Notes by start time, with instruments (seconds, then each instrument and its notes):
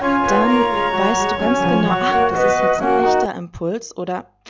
0.00 double bass C#4, trombone F4, clarinet C#5, flute G#5
0.26 double bass B3
0.44 double bass A#3, flute A#5
0.72 double bass G#3
0.92 double bass F#3, trombone F#4
1.17 double bass G#3
1.38 double bass F#3, trombone C#4, flute G#5
1.63 double bass F3
1.86 double bass F#3, trombone F#4, flute F#5
2.10 double bass A#3
2.34 double bass B3, clarinet B4, flute D#5
2.79 double bass A#3, trombone C#4, clarinet F#4, flute F#5
3.04 trombone D#4